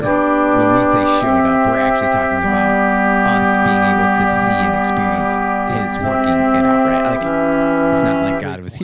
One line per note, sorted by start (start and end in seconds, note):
0.00 1.23 B3
0.00 1.23 D4
0.00 8.42 G4
0.00 1.20 D5
1.20 2.42 C4
1.20 2.41 C4
1.20 2.40 E5
2.41 6.02 G3
2.41 6.00 B3
2.41 6.02 D5
6.00 7.20 C4
6.00 8.42 E5
7.20 8.39 E3
7.20 8.41 C#4